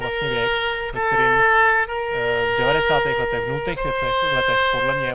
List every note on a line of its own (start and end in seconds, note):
0.00 0.92 A#4
0.95 1.87 A4
1.87 3.75 A#4
3.76 5.13 C5